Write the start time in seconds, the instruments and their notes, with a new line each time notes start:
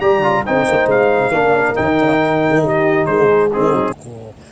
0.00 tuba G3, trombone G4, horn D5, trumpet A#5
0.23 trombone F4
0.45 tuba C4, trombone D#4, horn C5, trumpet G5
0.68 tuba A#3
0.86 tuba G#3, trumpet F5
1.32 tuba A#3, trombone D4, horn A#4
1.75 tuba D#3, trombone D#4, trumpet G5
2.64 horn G4, trumpet D#5
3.06 tuba G#3, horn G#4, trumpet C5
3.52 trombone C4, horn D#4, trumpet G#4
3.72 tuba F#3